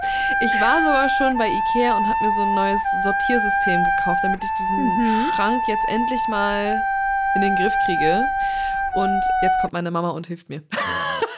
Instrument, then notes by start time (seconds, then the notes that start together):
flute
0.00 G5
1.34 A5
2.83 G5
4.39 A5
6.63 G5
8.90 F#5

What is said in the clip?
Ich war sogar schon bei Ikea und habe mir so ein neues Sortiersystem gekauft, damit ich diesen Mhm. Schrank jetzt endlich mal in den Griff kriege. Und jetzt kommt meine Mama und hilft mir.